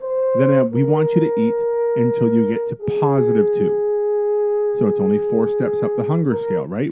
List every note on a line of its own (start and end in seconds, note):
0.00 0.70 C5
0.72 2.79 A#4
2.79 6.28 G#4
6.30 6.65 A#4